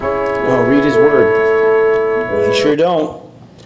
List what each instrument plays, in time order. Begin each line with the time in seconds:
0.00 tuba C#4, trombone E4, horn G#4, trumpet C#5
0.44 tuba B3
0.89 tuba A3, horn A4
2.28 tuba G#3, horn B4